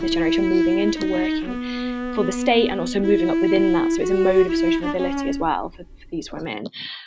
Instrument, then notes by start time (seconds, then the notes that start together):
viola
0.00 E4
0.95 D#4
1.46 B3
3.03 E4
4.00 F#4
4.48 E4
4.83 D4
4.95 C#4